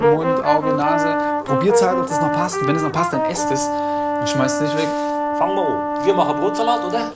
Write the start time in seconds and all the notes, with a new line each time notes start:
0.00 A#3
0.22 C4
0.44 D4
0.61 C4
0.81 D4
1.46 C4
1.68 A#3
1.88 C4
2.08 D4
2.51 G4
2.95 F4
3.12 D#4
3.36 D4